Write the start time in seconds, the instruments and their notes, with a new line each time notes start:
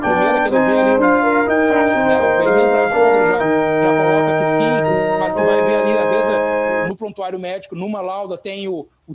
0.00 tuba B3, trombone D4, horn D5, trumpet G5
0.50 tuba C4, trombone D#4, horn C5, trumpet G#5
0.76 trumpet G5
0.96 tuba D4, trombone F4, trumpet F5
1.23 horn A#4
1.45 trombone D#4, tuba D#4, trumpet G5
1.69 tuba D4
1.94 tuba C4, horn C5
2.19 tuba A#3
2.43 tuba G#3, trumpet F5
2.92 tuba A#3, trombone D4, horn A#4
3.39 tuba D#3, trombone D#4, trumpet G5
4.84 tuba F#3, trumpet A#5
5.33 tuba G#3, horn C5, trumpet G#5